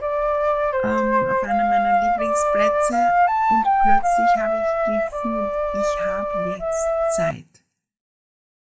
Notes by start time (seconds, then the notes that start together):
0.00 D5
0.72 C5
1.46 F5
2.18 D5
2.91 F5
3.27 A5
3.64 G5
4.02 F5
4.36 E5
5.11 D5
6.58 E5